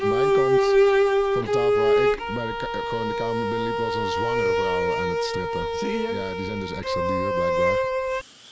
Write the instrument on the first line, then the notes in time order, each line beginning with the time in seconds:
violin
0.00 G4
1.46 G#4
2.18 A#4
6.83 C5